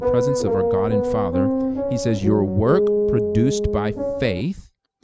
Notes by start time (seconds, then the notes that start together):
0.01 B3
0.46 A#3
0.89 B3
1.32 C4
1.75 C#4
2.23 F#3
2.64 G#3
3.96 C#4